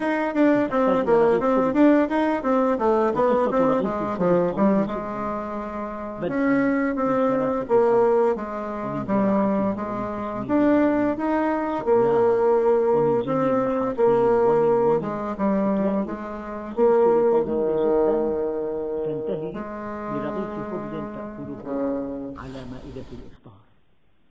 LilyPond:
\new Staff \with { instrumentName = "bassoon" } { \time 4/4 \tempo 4 = 86 dis'8 d'8 c'8 ais8 c'8 d'8 dis'8 c'8 | a8 b8 c'8 gis8 f8 g8 gis4~ | gis4 cis'4 c'4 ais4 | gis4 g4 gis4 d'4 |
dis'4 ais2 c'4 | ais4. gis8 g4 gis4 | ais4 dis2. | gis2. cis4 | }